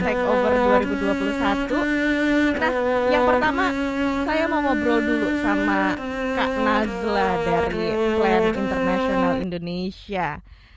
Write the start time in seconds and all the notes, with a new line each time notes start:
0.00 B3
0.83 C#4
1.69 D4
2.57 B3
3.44 C#4
4.27 D4
5.97 C4
6.85 A#3
7.71 A3
8.54 C4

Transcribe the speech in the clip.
Takeover 2021. Nah, yang pertama saya mau ngobrol dulu sama Kak Nazla dari Plan Internasional Indonesia.